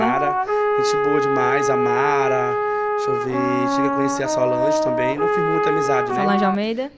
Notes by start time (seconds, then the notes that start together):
0.00 F#4
0.47 G#4
3.31 C#4
4.22 D#4
5.18 G#4
6.09 F#4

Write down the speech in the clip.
Mara. Gente boa demais. A Mara. Deixa eu ver. Cheguei a conhecer a Solange também. Não fiz muita amizade, né? Solange Almeida.